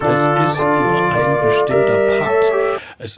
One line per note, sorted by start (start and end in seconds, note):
0.00 0.57 D3
0.00 0.57 D4
0.00 0.55 F4
0.00 0.53 A4
0.53 0.83 D4
0.53 1.69 F4
0.53 1.11 A4
0.53 1.65 D5
0.83 1.11 F3
1.13 1.40 A#3
1.13 2.25 D5
1.40 1.68 A3
1.69 2.24 G3
1.69 2.24 A#4
1.69 2.78 E5
2.24 2.78 A3
2.24 2.51 A4
2.24 2.78 C#5
2.51 2.78 G4